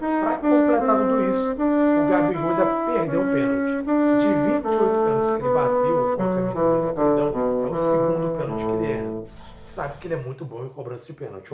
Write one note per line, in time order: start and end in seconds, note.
0.00 0.38 D#4
0.41 0.79 D4
0.79 1.56 C4
1.57 2.33 D4
2.33 3.06 E4
3.06 3.83 C#4
3.85 4.62 D4
4.63 5.40 A3
5.40 6.17 B3
6.17 6.53 F#3
6.53 6.92 E3
6.95 7.31 D3
7.31 7.70 B2
7.70 8.46 E3
8.46 9.23 A2